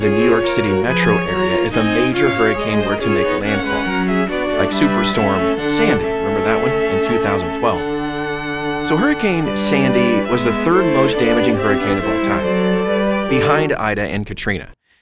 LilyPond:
<<
  \new Staff \with { instrumentName = "violin" } { \time 4/4 \tempo 4 = 140 cis''2 gis''4 ais''4 | gis''4 f''4 dis''4 cis''4 | fis''4. e''8 d''4 e''4~ | e''4 fis''4 e''2~ |
e''2 fis''2~ | fis''2 d''2 | e''4 c''4 d''4 e''4~ | e''4 d''2. | }
  \new Staff \with { instrumentName = "violin" } { \time 4/4 gis'4 ais'4 b'8 cis''4. | dis''4 cis''4. c''16 ais'16 gis'4 | cis''8 b'8 ais'8 gis'8 fis'4 b'4 | a'1~ |
a'1~ | a'2 b'2~ | b'4 a'4. g'4. | c''2 b'4 a'4 | }
  \new Staff \with { instrumentName = "viola" } { \time 4/4 f'4. fis'8 gis'4 fis'8 f'8 | dis'4 f'8 fis'8 gis'4 f'8 dis'8 | cis'2 d'2 | cis'4 d'4 cis'2~ |
cis'2 d'2~ | d'1 | b4 e'4 d'4 c'8 d'8 | e'4 a'4. g'4 fis'8 | }
  \new Staff \with { instrumentName = "cello" } { \time 4/4 cis'8 c'8 ais4 f4 fis8 ais8 | c'4 cis'4 gis4 cis'8 b8 | ais8 gis8 fis4 b8 a8 g4 | a4 d4 a2~ |
a2 d2~ | d2 g2 | gis4 a4 b4 c'8 b8 | a8 g8 fis4 g4 d4 | }
>>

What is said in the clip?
the New York City metro area if a major hurricane were to make landfall, like Superstorm Sandy. Remember that one in 2012? So, Hurricane Sandy was the third most damaging hurricane of all time, behind Ida and Katrina.